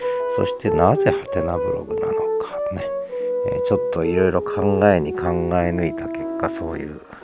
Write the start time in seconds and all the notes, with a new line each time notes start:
0.00 B4
0.64 A4
0.93 G4
1.24 C#5
1.52 B4
1.87 A4
2.49 D5
2.77 C#5
3.09 B4
4.01 A4
4.34 G#4
4.95 F#4
5.56 E4